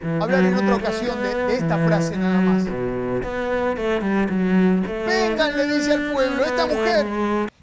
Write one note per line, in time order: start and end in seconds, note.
0.02 0.28 E3
0.28 0.52 F#3
0.52 0.79 G3
0.80 1.07 A3
1.07 1.59 B3
1.59 2.12 E3
2.13 2.66 F#3
2.69 3.22 B2
3.23 3.76 B3
3.76 4.01 A3
4.01 4.28 G3
4.29 4.82 F#3
4.87 5.37 A3
5.37 6.17 D4
6.18 6.43 C#4
6.43 6.69 B3
6.70 6.94 A3
6.94 7.48 G#3